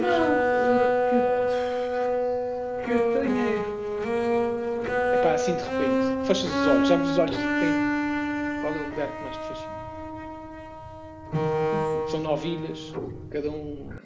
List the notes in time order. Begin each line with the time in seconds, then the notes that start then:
0.00 B3
2.84 A#3
3.25 G#3
4.04 A#3
4.87 B3
5.66 C4
6.49 C#4
7.34 D4
8.91 D#4
11.33 D#3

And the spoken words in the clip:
Não, uh, que que eu tenha. É pá, assim de repente, fechas os olhos, abres os olhos de repente. Qual é o lugar que mais te fascina? Isso... São nove ilhas, cada um